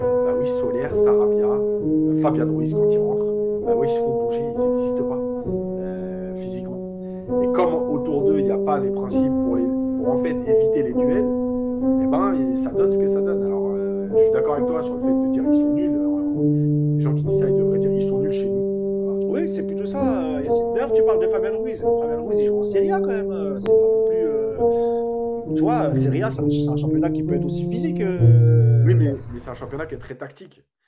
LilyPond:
\new Staff \with { instrumentName = "tuba" } { \time 4/4 \tempo 4 = 66 b4 gis4 dis4 gis4 | ais4 b4 fis2 | b4 g4 c'4 b8 a8 | b4 c'4 g4. a8 |
b8 c'8 d'4 d4 g4~ | g2 c'8 ais8 a4 | ais8 gis8 g4 a4 ais4 | dis8 c8 d8 dis8 f4 ais,4 | }